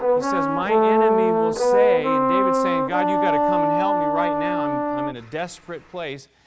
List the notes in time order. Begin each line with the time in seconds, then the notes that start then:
0.00 B3
0.19 C#4
0.65 A3
1.57 B3
2.01 C4
2.90 D4